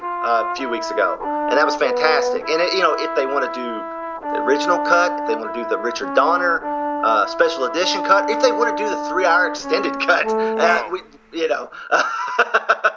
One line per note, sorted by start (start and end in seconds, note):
0.00 0.58 F4
0.58 1.18 E4
1.23 1.81 D4
1.81 2.41 B3
2.41 4.21 E4
4.21 5.41 D4
5.42 6.00 E4
6.00 6.60 C#4
6.61 7.20 D4
7.20 7.80 E4
7.80 9.60 D4
9.60 10.20 C#4
10.21 10.81 A3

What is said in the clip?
uh, a few weeks ago, and that was fantastic. And it, you know, if they want to do the original cut, if they want to do the Richard Donner uh, special edition cut, if they want to do the three-hour extended cut, wow. uh, we, you know,